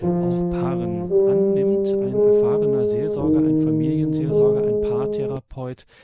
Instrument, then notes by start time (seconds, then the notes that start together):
tuba
0.02 F3
1.09 G3
2.11 G#3
3.19 D#3
4.28 G#3